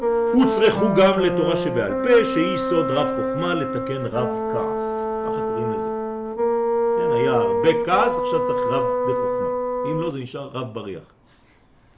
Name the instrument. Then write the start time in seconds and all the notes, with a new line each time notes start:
bassoon
0.00 A#3
0.37 A3
0.74 G3
1.15 F3
1.86 C4
4.12 A3
6.36 A#3
7.89 B3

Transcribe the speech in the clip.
הוצרכו גם לתורה שבעל פה, שהיא סוד רב חוכמה לתקן רב כעס. ככה קוראים לזה. כן, היה הרבה כעס, עכשיו צריך רב דה חוכמה. אם לא, זה נשאר רב בריח.